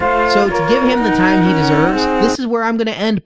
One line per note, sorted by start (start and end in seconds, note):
0.00 0.44 A3
0.00 0.95 F4
0.00 0.45 C5
0.00 0.48 F5
0.48 0.98 A#3
0.48 1.90 A#4
0.48 0.94 C#5
0.94 2.35 D#4
0.94 1.44 D#4
0.94 2.35 F#5
1.44 1.89 C#4
1.89 2.35 C4
1.89 2.35 G#4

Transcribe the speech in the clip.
So, to give him the time he deserves, this is where I'm going to end